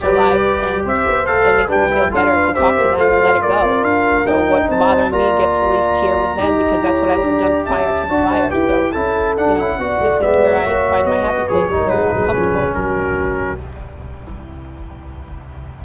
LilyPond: <<
  \new Staff \with { instrumentName = "trumpet" } { \time 4/4 \tempo 4 = 141 d''2 e''4 f''4 | g''4 f''4 e''4 f''4 | d''4 f''4 g''4 a''4 | ais''1~ |
ais''2 a''2 | g''4 a''4 fis''2 | e''2 dis''4 cis''4 | b'2 ais'2 | }
  \new Staff \with { instrumentName = "horn" } { \time 4/4 b'2 c''2 | b'4 a'8 b'8 c''2 | ais'2. c''4 | d''2. dis''4 |
cis''4 d''4 e''4 d''8 c''8 | b'4 a'2 d''4~ | d''4 cis''4. b'4 ais'8 | gis'2 fis'2 | }
  \new Staff \with { instrumentName = "trombone" } { \time 4/4 g'2. a'4 | d'8 e'8 f'4 g'4 f'4~ | f'2 dis'2 | f'2. g'4~ |
g'2. fis'4 | g'4 e'4 d'8 e'8 fis'4 | b4 fis'2 gis'8 dis'8~ | dis'4 cis'2. | }
  \new Staff \with { instrumentName = "tuba" } { \time 4/4 g2 c'8 b8 a4 | g4 d'4 c'8 ais8 a4 | ais8 c'8 d'4 dis'8 d'8 c'4 | ais2. dis'4 |
e'4 d'4 cis'4 d'4 | e'4 cis'4 d'8 cis'8 b8 a8 | gis4 ais4 b4 f8 g8 | gis8 fis8 f8 cis8 fis2 | }
>>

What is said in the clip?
their lives, and it makes me feel better to talk to them and let it go. So, what's bothering me gets released here with them because that's what I would have done prior to the fire. So, you know, this is where I find my happy place, where I'm comfortable